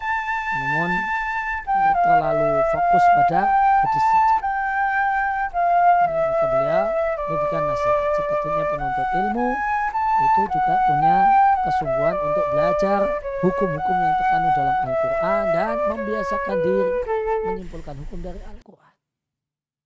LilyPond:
\new Staff \with { instrumentName = "flute" } { \time 4/4 \tempo 4 = 109 a''2. g''8 f''8 | e''4 f''4 g''4 a''4 | g''2 f''4 e''4~ | e''4 d''2. |
fis''4 gis''4 a''4 fis''4 | g''4 fis''8 e''8 d''2 | cis''4 fis''2 e''4~ | e''8 d''8 cis''4 b'4 a'4 | }